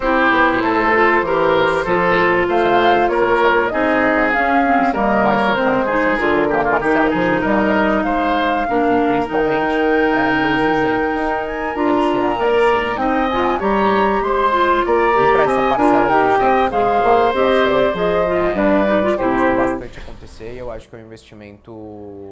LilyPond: <<
  \new Staff \with { instrumentName = "flute" } { \time 4/4 \tempo 4 = 97 c''1 | f''4 cis''4 dis''4 f''4 | dis''8 cis''8 c''4 ais'2 | dis''4 f''2 g''4~ |
g''2~ g''8 gis''8 ais''4~ | ais''4 g''8 gis''8 ais''4 c'''4 | ais''4 gis''4 g''4 f''4 | dis''8 d''8 dis''4 d''4 c''4 | }
  \new Staff \with { instrumentName = "oboe" } { \time 4/4 g'4 a'4 ais'4 a'4 | c''4 ais'4 gis'2 | ais'4. gis'4 g'16 f'16 g'8 gis'8 | ais'4 c''4 ais'2~ |
ais'1 | d''4 dis''4 cis''4 c''4 | d''4 dis''8 ais'4 dis''8 c''4~ | c''2 b'4 g'4 | }
  \new Staff \with { instrumentName = "clarinet" } { \time 4/4 e'4. f'8 g'4 f'4~ | f'2 dis'4 cis'8 c'8 | ais4 c'8 dis'8 f'8 ais8 dis'4~ | dis'2 d'4 dis'4~ |
dis'2. f'4 | ais'4 dis'8 f'8 g'4. f'8~ | f'8 g'4 f'8 g'4 gis'4 | g'4 gis'8 f'8 d'8 dis'16 f'16 e'4 | }
  \new Staff \with { instrumentName = "bassoon" } { \time 4/4 c'8 b8 a4 e4 f4 | a4 ais4 c'4 cis'4 | g4 gis4 d4 dis8 f8 | g4 gis4 ais4 dis4~ |
dis2 dis'4 d'4 | ais4 c'4 g4 gis4 | ais4 c'8 d'8 dis'8 c'8 gis8 ais8 | c'4 f4 g4 c4 | }
>>